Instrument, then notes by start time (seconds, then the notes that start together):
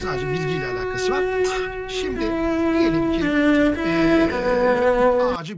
cello
0.00 F#4
2.15 E4
3.20 D4
3.75 E4
4.31 B3